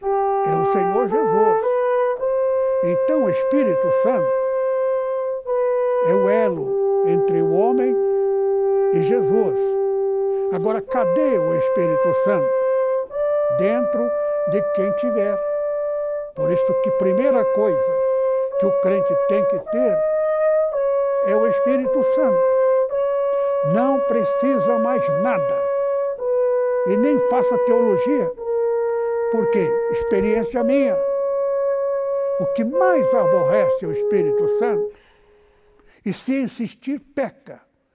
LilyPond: \new Staff \with { instrumentName = "horn" } { \time 4/4 \tempo 4 = 55 g'4 a'8 b'8 c''2~ | c''4 b'4 g'2~ | g'2 c''2 | d''2. c''4~ |
c''4 cis''4 dis''4 cis''4 | c''4 cis''2. | b'2 ais'2 | cis''2 c''4 gis'4 | }